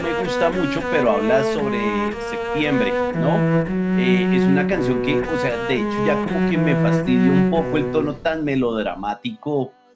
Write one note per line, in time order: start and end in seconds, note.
0.00 0.25 A#3
0.25 0.51 B3
0.56 0.81 C#4
0.81 1.06 B3
1.06 1.58 A3
1.59 2.12 G#3
2.12 2.63 A#3
2.63 3.14 B3
3.14 3.66 E3
3.67 4.71 F#3
4.72 5.24 B2
5.24 5.50 B3
5.50 5.75 A#3
5.75 6.28 G#3
6.29 6.53 F#3
6.53 7.04 E3
7.04 7.57 F#3
7.58 8.10 B2